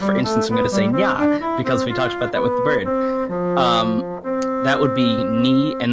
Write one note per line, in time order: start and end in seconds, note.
0.00 0.23 G3
0.23 0.46 A3
0.49 0.71 B3
0.71 0.92 G3
0.92 1.15 C4
1.18 1.40 D4
1.40 1.63 E4
1.64 1.87 C4
1.88 2.33 F4
2.33 2.80 B3
2.84 3.28 C4
3.28 4.22 F3
4.23 5.86 C4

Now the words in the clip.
for instance i'm going to say nya because we talked about that with the bird um, that would be ni and